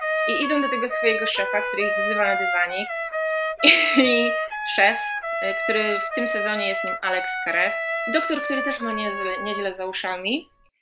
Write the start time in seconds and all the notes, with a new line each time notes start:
0.00 D#5
0.41 C#5
0.89 D#5
1.34 B4
1.79 D#5
2.22 F5
2.68 F#5
2.88 E5
3.11 D#5
3.58 E5
4.03 D#5
4.50 G#5
5.21 E5
6.10 D#5
6.54 E5
7.03 F#5
7.47 E5
8.34 D5
8.79 C#5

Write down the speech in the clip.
I idą do tego swojego szefa, który ich wzywa na dywanik i szef, y, który w tym sezonie jest nim Alex Karev, doktor, który też ma nieźle, nieźle za uszami,